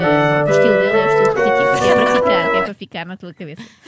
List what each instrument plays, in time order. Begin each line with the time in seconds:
0.00 tuba D3, trombone A4, horn D5, trumpet F#5
0.46 tuba G3, trombone B4, trumpet E5
0.90 tuba A3, trombone A4, horn C#5
1.12 horn B4
1.35 tuba A#3, trombone F#4, horn C#5, trumpet F#5
1.78 tuba B3, horn B4, trumpet D5
2.21 tuba C#4, trombone E4, trumpet E5
2.43 horn A#4